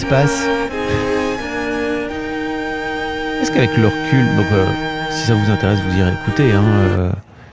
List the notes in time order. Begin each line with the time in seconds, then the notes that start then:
0.00 A#3 C#4 A#4 G5
0.68 C4 D#4 G#4 G#5
1.38 A#3 D4 A#4
2.08 D#4 G5
3.49 D#3
6.27 D#4 G4
6.62 D4 F4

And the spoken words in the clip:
se passe? Est-ce qu'avec le recul, donc euh, si ça vous intéresse, vous irez écouter hein, euh,